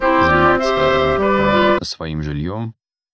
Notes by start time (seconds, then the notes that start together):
0.00 C4 E4 G4 C5
0.28 F4 D5
0.58 G4 C5 E5
1.17 G3 B4 D5
1.51 F4